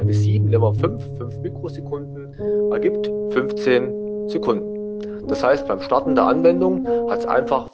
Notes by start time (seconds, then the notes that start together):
0.00 G#2
0.77 C#3
2.38 G#3
5.26 C#4
6.04 C4
6.84 A#3